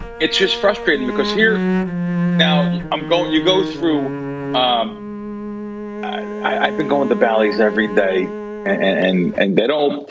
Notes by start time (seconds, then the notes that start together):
0.00 A#3
0.92 G#3
1.40 F#3
1.86 F3
2.82 D#3
3.73 C#3
4.65 G#3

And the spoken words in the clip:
it's just frustrating because here now I'm going. You go through. Um, I, I've been going to Bally's every day, and, and and they don't.